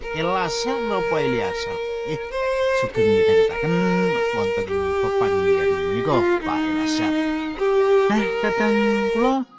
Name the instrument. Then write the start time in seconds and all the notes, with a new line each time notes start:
violin
0.02 A#4
2.31 C5
2.94 A4
3.50 A#4
4.67 G4
6.11 F4
6.40 D#4
7.58 G4
8.16 A#4